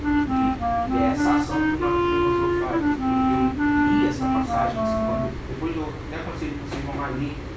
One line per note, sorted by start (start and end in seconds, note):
0.00 0.25 D4
0.25 0.55 C4
0.58 0.86 A#3
0.86 1.14 C4
1.14 1.44 D4
1.47 1.77 D#4
1.78 2.67 F4
2.69 2.80 E4
2.80 2.95 D4
2.97 3.55 C4
3.55 4.14 D4
4.15 4.45 C4
4.45 4.72 A#3
4.72 5.31 A3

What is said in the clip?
E, é essa ação que o Nabucodonosor faz. Eu, eu li essa passagem, assim, quando, depois eu até aconselho que vocês vão lá ler